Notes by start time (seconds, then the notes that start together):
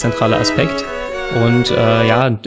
0.00 E4 G#4 B4 E5
0.29 D#4
0.55 C#4 C#5
0.85 B3
1.08 A#3 F#4 F#5
1.64 B3 B4 D5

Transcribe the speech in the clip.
zentraler Aspekt und äh, ja,